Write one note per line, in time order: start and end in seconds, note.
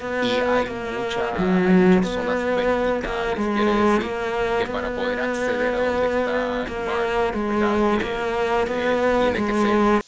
0.00 0.66 B3
0.66 1.33 A#3
1.37 2.02 F#3
2.02 3.02 B3
3.04 3.36 A#3
3.36 4.01 G#3
4.01 4.66 A#3
4.66 6.66 B3
6.67 7.33 A#3
7.33 8.00 G#3
8.02 8.67 A#3
8.67 9.33 B3
9.37 10.01 G#3